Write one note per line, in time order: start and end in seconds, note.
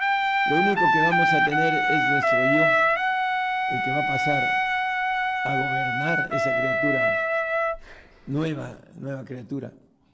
0.00 0.74 G5
0.75 1.11 A5
1.11 1.48 G5
1.51 2.22 F#5
2.22 2.96 E5
2.96 6.29 F#5
6.30 7.78 E5